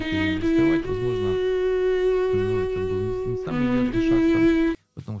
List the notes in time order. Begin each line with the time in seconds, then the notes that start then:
0.00 D#4
0.42 E4
0.84 F#4
3.49 B3
3.93 E4